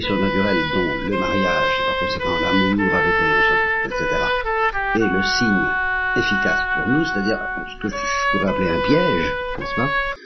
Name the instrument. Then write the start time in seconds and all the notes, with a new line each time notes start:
oboe
0.03 B4
1.11 C5
2.19 B4
2.78 A4
3.90 B4
4.44 A4
4.72 G4
4.98 F#4
7.91 C#5
8.46 B4
9.60 C#5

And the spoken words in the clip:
surnaturelle dont le mariage, et par conséquent l'amour avec les émotions, etc., est le signe efficace pour nous, c'est-à-dire ce que je pourrais appeler un piège, n'est-ce pas?